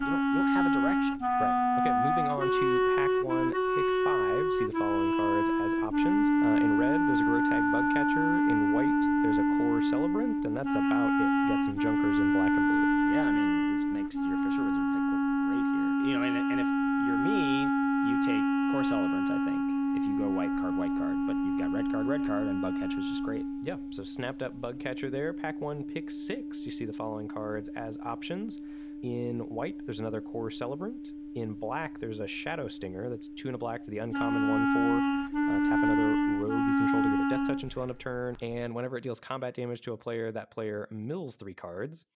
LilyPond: \new Staff \with { instrumentName = "clarinet" } { \time 4/4 \tempo 4 = 51 cis'4 b4 fis'8. e'16 fis'4 | e'4 d'2.~ | d'4 cis'4 d'2 | cis'1~ |
cis'1~ | cis'4 d'2.~ | d'1~ | d'4 cis'4 d'4 cis'4 | }